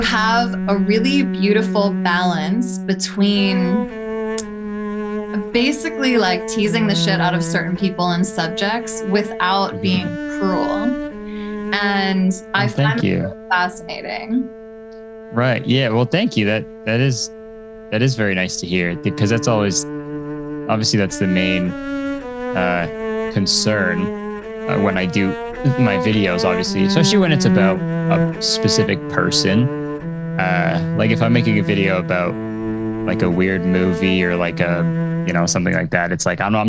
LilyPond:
\new Staff \with { instrumentName = "cello" } { \time 4/4 \tempo 4 = 54 fis2. b8 a8 | gis4 a4 e4 a4~ | a4 d'4 gis4 a4~ | a1~ |
a4 d2 d'8 cis'8 | b8 a8 gis4 a8 ais8 b8 a8 | g8 fis8 e8 a8 d4 e4~ | e4 a,4 a4 e4 | }